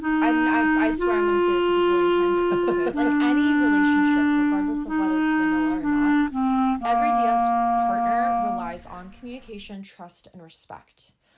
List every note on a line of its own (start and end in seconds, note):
0.00 0.97 D#4
0.97 2.91 F4
2.93 4.86 D4
4.86 5.80 D#4
5.80 6.28 D4
6.30 6.79 C4
6.79 8.73 A#3